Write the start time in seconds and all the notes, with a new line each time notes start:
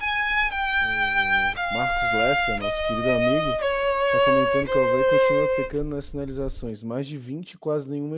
0.00 G#5
0.51 G5
1.56 F5
2.61 D#5
3.61 C#5
4.66 C5